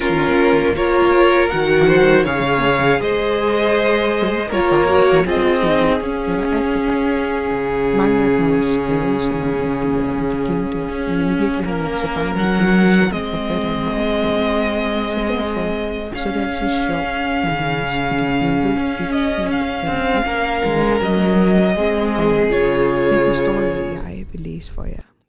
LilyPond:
<<
  \new Staff \with { instrumentName = "violin" } { \time 4/4 \tempo 4 = 80 ais'4 cis''4 fis''4 f''4 | dis''2 cis''4 dis''4 | f''1~ | f''1~ |
f''8 fis''4 dis''2~ dis''8~ | dis''4. f''2~ f''8~ | f''4. dis''8 f''2 | dis''2 cis''2 | }
  \new Staff \with { instrumentName = "violin" } { \time 4/4 f'4 ais'4. c''8 cis''4 | c''2 ais'4 gis'4~ | gis'1~ | gis'2.~ gis'8 ais'8~ |
ais'4. gis'2~ gis'8~ | gis'1~ | gis'2. ais'4~ | ais'4 gis'2. | }
  \new Staff \with { instrumentName = "viola" } { \time 4/4 cis'4 f'4 fis'4 gis'4~ | gis'2 f'8 fis'8 f'8 dis'8 | cis'1~ | cis'1~ |
cis'4. c'2~ c'8~ | c'4. cis'2~ cis'8~ | cis'1~ | cis'4 c'4 f'2 | }
  \new Staff \with { instrumentName = "cello" } { \time 4/4 ais2 dis4 cis4 | gis2 ais4 c'4 | cis'2 cis2~ | cis2~ cis8 cis'4 ais8~ |
ais8 fis4 gis2~ gis8~ | gis4. cis'4.~ cis'16 cis8.~ | cis4 cis'4. c'8 ais8 gis8 | fis4 gis4 cis2 | }
>>